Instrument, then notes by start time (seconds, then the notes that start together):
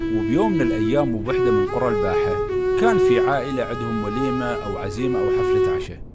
viola
0.00 E4
1.26 F#4
1.67 G#4
2.48 F#4
3.31 G#4
4.98 F#4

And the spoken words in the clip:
وبيوم من الأيام وبحدة من قرى الباحة كان في عائلة عندهم وليمة أو عزيمة أو حفلة عشاء.